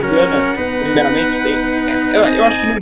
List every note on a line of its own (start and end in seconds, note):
0.00 0.56 F#3
0.00 0.55 C#4
0.00 0.56 A#4
0.00 2.24 F#5
0.55 2.24 B3
0.55 2.78 D#4
0.55 2.22 B4
2.22 2.78 C4
2.22 2.78 D#5
2.22 2.78 G#5